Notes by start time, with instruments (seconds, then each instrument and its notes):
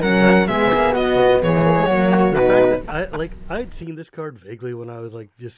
0.00 cello F#3, horn C#4, flute A#4, violin F#5
0.47 cello G#3, horn B3, flute G#4, violin E5
0.73 cello A#3
0.91 cello B3, flute F#4, violin D#5
1.42 cello E3, flute G#4, violin C#5
1.62 horn A#3
1.77 horn G#3
1.85 cello F#3, horn A#3, flute F#4
2.31 cello B2, horn D#4, violin B4